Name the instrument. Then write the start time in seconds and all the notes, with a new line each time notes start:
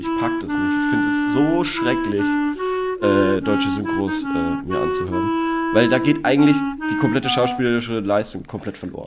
clarinet
0.00 E4
0.45 D4
1.72 E4
2.14 D4
2.55 F#4
2.98 F4
3.39 C#4
3.81 E4
4.03 D#4
4.20 C#4
4.67 F#4
5.08 E4
6.22 D4
6.33 C#4
6.76 D#4
7.19 B3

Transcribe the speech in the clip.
Ich pack das nicht. Ich finde es so schrecklich, äh, deutsche Synchros äh, mir anzuhören. Weil da geht eigentlich die komplette schauspielerische Leistung komplett verloren.